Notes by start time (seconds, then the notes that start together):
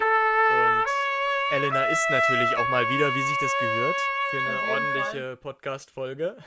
0.00 A4
0.85 C#5
1.71 E5
2.56 C#5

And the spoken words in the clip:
Und Elena ist natürlich auch mal wieder, wie sich das gehört, für eine Auf ordentliche Podcast-Folge.